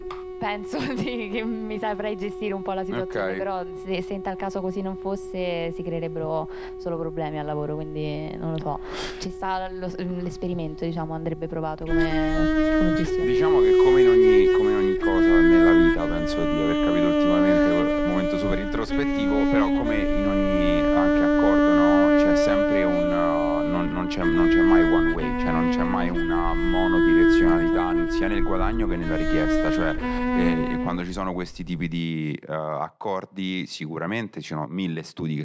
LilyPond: \new Staff \with { instrumentName = "viola" } { \time 4/4 \tempo 4 = 62 fis'1~ | fis'1~ | fis'1~ | fis'16 e'16 dis'4 fis'2 e'8~ |
e'8 d'2. cis'8~ | cis'8 d'2.~ d'8~ | d'4 e'4 b4 e'4~ | e'2 dis'4 b4 | }